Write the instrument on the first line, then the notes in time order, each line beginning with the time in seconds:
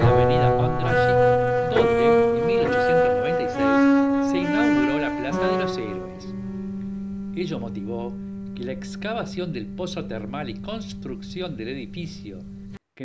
double bass
0.00 B2
0.88 B3
1.78 A#3
2.66 B3
3.53 C#4
4.42 D4
5.29 F#3
6.16 G3